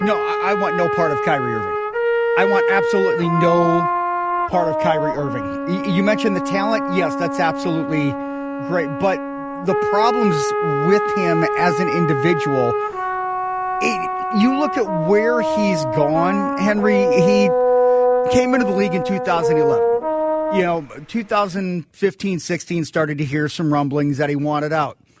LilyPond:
\new Staff \with { instrumentName = "trombone" } { \time 4/4 \tempo 4 = 93 gis'2. ais'4~ | ais'4 f'2 dis'4 | cis'1~ | cis'2. gis'4~ |
gis'1 | fis'2. dis'4~ | dis'4 cis'4 b2~ | b2 ais4 dis'4 | }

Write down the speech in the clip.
No, I, I want no part of Kyrie Irving. I want absolutely no part of Kyrie Irving. Y- you mentioned the talent. Yes, that's absolutely great. But the problems with him as an individual, it, you look at where he's gone, Henry. He came into the league in 2011. You know, 2015 16 started to hear some rumblings that he wanted out.